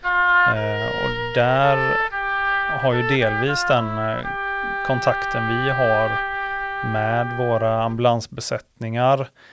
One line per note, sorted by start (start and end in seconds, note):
0.03 0.54 F4
0.54 1.61 A#4
1.62 2.10 A4
2.10 2.90 G4
2.91 3.17 A4
3.19 3.46 G4
3.47 3.73 F4
3.74 4.22 E4
4.22 7.94 G4